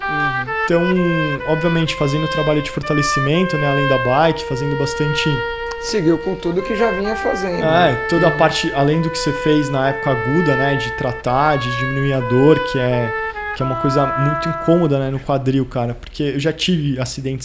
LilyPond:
\new Staff \with { instrumentName = "oboe" } { \time 4/4 \tempo 4 = 128 g'4 a'8 b'8 c''4 b'4 | c''2 d''4 c''4~ | c''4 ais'2.~ | ais'2 c''4 g'4 |
a'2. b'4~ | b'4 a'2. | cis''2 b'4. a'8~ | a'8 gis'8 e'2. | }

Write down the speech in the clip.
Uhum. Então, obviamente, fazendo o trabalho de fortalecimento, né, além da bike, fazendo bastante. Seguiu com tudo que já vinha fazendo. É, toda uhum. a parte, além do que você fez na época aguda, né, de tratar, de diminuir a dor, que é que é uma coisa muito incômoda, né, no quadril, cara, porque eu já tive acidente